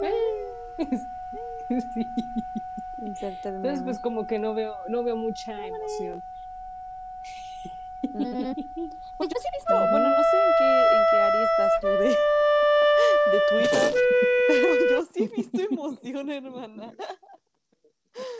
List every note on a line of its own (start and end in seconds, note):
0.00 9.64 F#5
9.65 11.79 E5
11.82 13.92 D5
13.92 15.00 B4